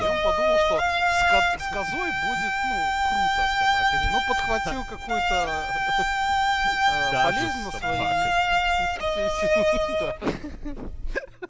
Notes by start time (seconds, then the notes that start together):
0.00 D#5
0.78 F5
1.59 G5
5.08 F5
5.46 G5
7.81 F5
9.00 D#5